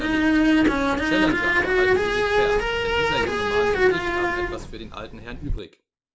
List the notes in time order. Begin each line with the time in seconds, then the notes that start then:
0.00 D#4
0.68 C#4
0.98 D#4
1.31 F4
1.64 F#4
1.95 G#4
2.60 A#4
3.26 G#4
3.74 F#4
3.90 F4